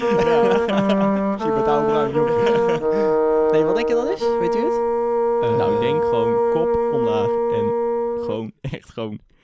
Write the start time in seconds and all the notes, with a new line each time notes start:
0.00 A#3
0.68 G3
1.39 A3
2.13 A#3
2.79 D#3
4.19 A#3